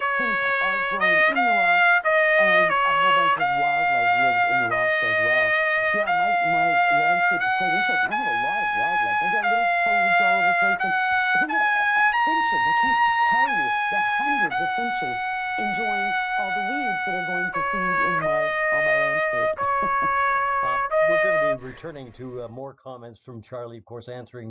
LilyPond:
\new Staff \with { instrumentName = "trumpet" } { \time 4/4 \tempo 4 = 89 cis''4. dis''8 f''4 dis''4 | cis''4 f''2 dis''4~ | dis''4 f''2 fis''4 | gis''2 f''2 |
fis''4 gis''4 ais''2 | gis''4. fis''2~ fis''8~ | fis''2 cis''4 dis''4~ | dis''4 cis''2 dis''4 | }